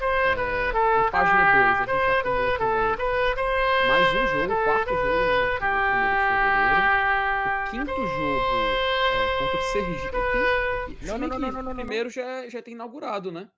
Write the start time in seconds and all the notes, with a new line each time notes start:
0.00 C5
0.36 B4
0.73 A4
1.12 G4
1.86 C5
2.23 B4
2.59 A4
2.98 B4
3.36 C5
4.48 A4
4.86 B4
5.60 G4
7.87 C5
10.12 B4